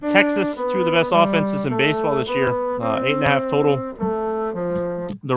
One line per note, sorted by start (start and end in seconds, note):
0.01 0.56 D4
0.56 1.11 B3
1.11 1.68 G3
1.69 2.25 A3
2.25 2.80 B3
2.80 3.93 C4
3.98 4.53 A3
4.53 5.10 F3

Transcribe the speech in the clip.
Texas, two of the best offenses in baseball this year. Uh, eight and a half total. The